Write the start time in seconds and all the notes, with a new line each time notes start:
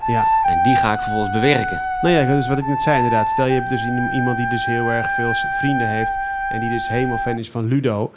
0.00 A5
0.43 G5
0.85 F#5
2.60 A5
3.48 G5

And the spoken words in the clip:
ja. En die ga ik vervolgens bewerken. Nou ja, dus wat ik net zei inderdaad. Stel je hebt dus iem- iemand die dus heel erg veel vrienden heeft... en die dus helemaal fan is van Ludo.